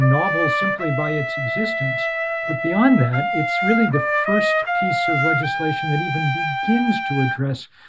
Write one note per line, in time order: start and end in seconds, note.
0.00 0.78 D5
0.79 3.12 E5
3.12 3.90 F5
3.92 4.25 D5
4.25 4.64 D#5
4.66 5.42 F5
5.42 7.37 G5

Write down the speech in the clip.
novel simply by its existence. But beyond that, it's really the first piece of legislation that even begins to address